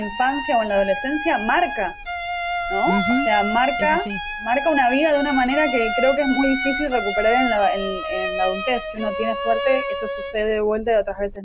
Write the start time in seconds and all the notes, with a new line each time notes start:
0.00 A#5
0.69 G#5
2.05 F5
4.09 G#5
5.13 F#5
5.50 F5
6.18 F#5
6.90 F5
7.58 D#5
8.98 C#5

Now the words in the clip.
infancia o en la adolescencia marca ¿no? O sea, marca, marca una vida de una manera que creo que es muy difícil recuperar en la, en, la adultez. Si uno tiene suerte, eso sucede de vuelta y otras veces